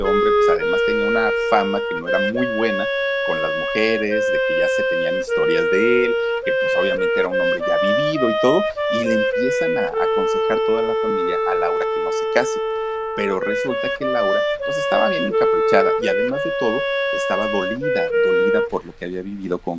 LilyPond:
\new Staff \with { instrumentName = "clarinet" } { \time 4/4 \tempo 4 = 103 gis'4 ais'2~ ais'8 c''8 | cis''2. c''4~ | c''4 ais'2 c''4 | ais'8 c''8 d''4 dis''4 d''8 c''8 |
b'4 a'2.~ | a'2. b'8 cis''8 | d''4 cis''4~ cis''16 a'4~ a'16 b'8 | cis''2~ cis''8 b'8 ais'4 | }